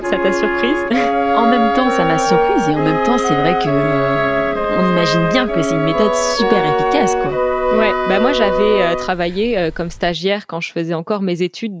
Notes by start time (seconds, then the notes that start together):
0.00 C#3 F4 G#4 C#5
0.90 C#4 G#4 C#5 F5
1.82 C4 A#4 G5
2.27 A#3
2.72 C4 G#4 D#5 G#5
3.21 F#5
3.65 C#4 C#5 E5
4.54 G#3 C5 D#5
5.46 C#4 C#5 E5
5.91 B3
6.36 A#3 F#4 F#5
7.30 B3 B4 D#5